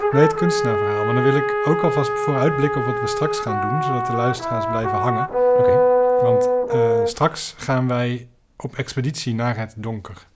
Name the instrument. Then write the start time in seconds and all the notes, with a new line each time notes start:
trombone
0.00 G#4
0.12 A4
0.35 G#4
3.47 F#4
4.38 E4
4.83 F#4
5.32 B3
6.67 A#3